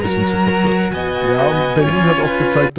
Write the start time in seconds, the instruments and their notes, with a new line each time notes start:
0.00 cello F#3, violin A#4 A#5
0.06 cello F#4
0.91 cello B3, violin D#5 G#5
1.79 cello C#4 F4, violin C#5
2.26 violin B4